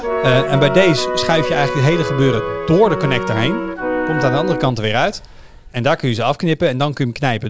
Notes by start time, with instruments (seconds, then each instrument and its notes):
0.00 bassoon A#3, clarinet F#4, oboe C#5, flute E5
0.49 bassoon F#3, oboe A#4
0.95 bassoon B3, oboe B4, flute D#5
1.43 flute C#5
1.88 bassoon E3, clarinet G#4
2.79 bassoon F#3, clarinet F#4, oboe A#4
3.32 clarinet E4
3.76 bassoon B2, clarinet D#4, oboe F#4, flute B4